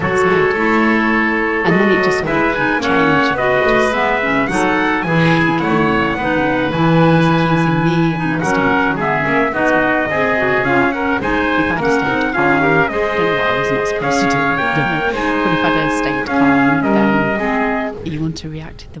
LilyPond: <<
  \new Staff \with { instrumentName = "trumpet" } { \time 4/4 \tempo 4 = 107 cis''2. dis''4 | e''8 gis''8 fis''4 dis''4 e''4 | fis''4 gis''4 fis''2 | gis''2. fis''4 |
e''4 dis''2 f''8 fis''8 | gis''4 fis''4 f''4 dis''4~ | dis''4 f''4 g''4 gis''4~ | gis''4 f''4 dis''2 | }
  \new Staff \with { instrumentName = "oboe" } { \time 4/4 a'1 | b'4 cis''4 b'2 | a'4 gis'4 cis''4 b'4~ | b'2. ais'4 |
gis'4 fis'4 gis'4. ais'8 | c''4 ais'4 gis'8 ais'8 c''4~ | c''4 cis''2 c''4~ | c''4 gis'4 ais'4 gis'4 | }
  \new Staff \with { instrumentName = "clarinet" } { \time 4/4 fis'4 e'2 fis'4 | e'8 dis'8 cis'4 fis'4 b8 cis'8 | dis'4 e'2 dis'4 | e'2~ e'8 dis'8 cis'4 |
b8 cis'8 dis'4 gis'8 fis'8 f'8 cis'8 | dis'4 cis'8 dis'8 f'8 g'8 gis'4~ | gis'2 ais'4 dis'4~ | dis'4 cis'2 c'4 | }
  \new Staff \with { instrumentName = "double bass" } { \time 4/4 fis8 gis8 a2 gis8 fis8 | gis4 ais4 b8 a8 gis4 | fis4 e4 a4 b4 | e2. fis4 |
gis8 ais8 b4 c'4 cis'4 | gis4 ais8 c'8 cis'4 gis4~ | gis4 cis'4 ais4 gis4~ | gis4 cis'4 g4 gis4 | }
>>